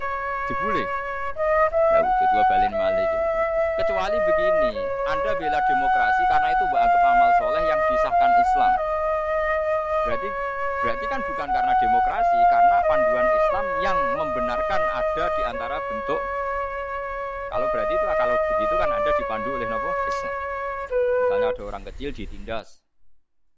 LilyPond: \new Staff \with { instrumentName = "flute" } { \time 4/4 \tempo 4 = 89 cis''2 dis''8 e''8 fis''4 | e''2 dis''4 cis''4 | fis''2 f''4 dis''4 | f''8 fis''8 dis''2 cis''4~ |
cis''4 fis''4 f''4 dis''4 | cis''4 dis''2 cis''4~ | cis''2 dis''2 | d''8 cis''2~ cis''8 b'4 | }